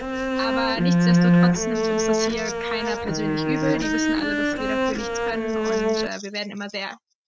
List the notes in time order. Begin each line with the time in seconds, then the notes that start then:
0.00 C4
0.78 F3
1.55 A3
2.31 A#3
3.09 D#3
3.80 D#4
4.19 D4
4.56 C4
4.96 A#3
5.33 A3